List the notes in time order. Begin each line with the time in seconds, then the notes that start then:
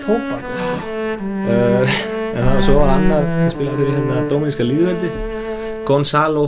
0.00 C#4
0.40 B3
0.80 A3
1.18 G3
1.95 A3
2.40 G3
2.77 F#3
3.16 E3
3.53 D3
4.33 A3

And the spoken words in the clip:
Tobago sko. uh, en það svo var annar sem spilaði fyrir hérna Dominíska líðveldi Gonzalo